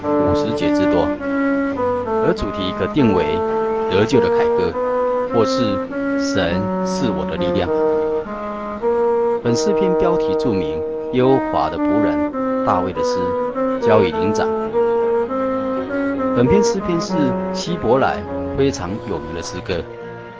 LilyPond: \new Staff \with { instrumentName = "bassoon" } { \time 4/4 \tempo 4 = 102 d4 d'4 cis'4 b8 a8 | gis4 a2 ais4 | b4 c'4 cis'4 fis4~ | fis8 f8 dis4 gis4 ais4 |
dis2. dis'4 | d'4 c'4 b4 c'8 ais8 | a4 ais4 c'4 cis'8 c'8 | ais8 gis8 fis4 gis4 cis4 | }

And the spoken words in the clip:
五十节之多，而主题可定为得救的凯歌，或是神是我的力量。本诗篇标题注明优华的仆人大卫的诗，交与灵长。本篇诗篇是希伯来非常有名的诗歌，